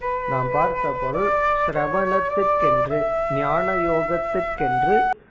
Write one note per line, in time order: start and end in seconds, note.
0.00 1.13 B4
1.13 1.70 D5
1.74 2.29 C#5
2.29 2.86 D5
2.89 4.57 E5
4.57 5.13 F#5